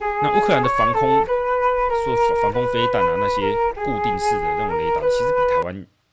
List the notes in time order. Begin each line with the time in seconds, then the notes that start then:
0.00 G#4
0.62 C#5
0.93 A4
1.27 B4
1.89 A#4
2.53 B4
3.41 A#4
3.76 G#4
4.69 A#4
5.01 B4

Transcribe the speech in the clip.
那乌克兰的防空说防防空飞弹啊那些。固定式的那种雷达的，其实比台湾